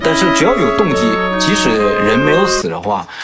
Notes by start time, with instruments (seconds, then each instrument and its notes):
0.00 bassoon C#4, clarinet E4, oboe D#5, flute E5
0.43 clarinet G#4, oboe C#5
0.88 bassoon F#3, clarinet A4, flute D#5
1.30 clarinet D#4
1.76 bassoon G#3, clarinet G#4, oboe C5
2.19 clarinet F#4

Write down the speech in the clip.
但是只要有动机，即使人没有死的话，